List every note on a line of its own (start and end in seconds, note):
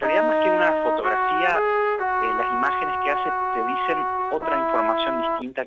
0.02 1.03 D#4
1.03 1.53 F#4
1.54 1.99 G#4
1.99 4.38 F#4
4.41 5.42 E4